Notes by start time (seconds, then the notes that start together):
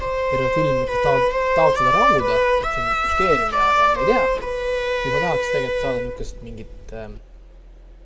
0.00 C5
0.87 B4
1.31 C5
1.75 D5
2.19 B4
2.63 E5
3.51 D5
3.95 C5
4.41 B4